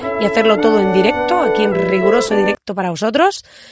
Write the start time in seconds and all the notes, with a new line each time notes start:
0.00 C#4 E4 A4 E5
0.54 D4 F#5
0.84 C#4
1.13 B3 B4
1.41 A3
1.71 G3 E4 E5
2.00 A3 C5
2.28 B3 D4 G4 D5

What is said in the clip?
y hacerlo todo en directo, aquí en riguroso directo para vosotros,